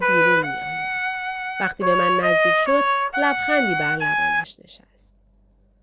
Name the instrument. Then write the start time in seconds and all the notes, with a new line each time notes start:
trumpet
0.00 B4
0.42 F#5
1.80 C#5
2.22 D#5
2.65 C#5
3.12 F#5
3.99 G#5